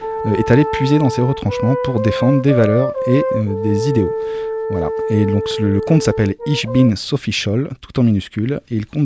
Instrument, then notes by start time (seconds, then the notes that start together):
horn
0.00 A4
1.46 B4
1.94 C5
2.47 D5
2.94 C5
3.46 A4
6.39 A#4
6.66 C5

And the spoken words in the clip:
euh, est allée puiser dans ses retranchements pour défendre des valeurs et des idéaux. Voilà. Et donc le, compte s'appelle Ich bin Sophie Scholl, tout en minuscule, et il compte